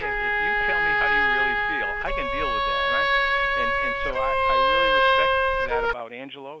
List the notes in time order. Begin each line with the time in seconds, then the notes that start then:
0.00 G#4
2.06 C#5
4.13 C5
5.69 A#4